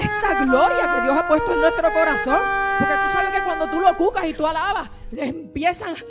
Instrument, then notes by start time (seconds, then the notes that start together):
oboe
0.00 G#4
0.23 G4
0.46 F4
1.34 A#4
1.83 G#4
2.27 G4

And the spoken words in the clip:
esta gloria que Dios ha puesto en nuestro corazón. Porque tú sabes que cuando tú lo cucas y tú alabas, empiezan